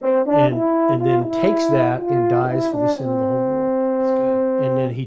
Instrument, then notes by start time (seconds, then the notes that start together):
horn
0.01 C4
0.26 D4
0.51 E4
0.99 F4
1.22 E4
1.97 F4
2.49 E4
2.73 D4
2.96 C4